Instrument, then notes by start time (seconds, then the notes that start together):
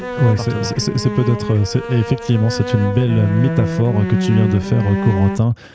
cello
0.00 B3
0.37 A#3
0.78 G#3
1.55 A#3
2.32 B3
3.07 E3
3.84 F#3
4.61 G3